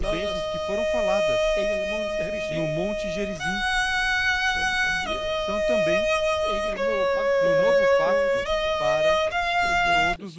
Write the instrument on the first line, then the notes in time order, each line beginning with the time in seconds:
violin
0.03 D#5
3.39 F#5
5.06 D#5
6.76 C#5
8.45 D#5
9.31 F5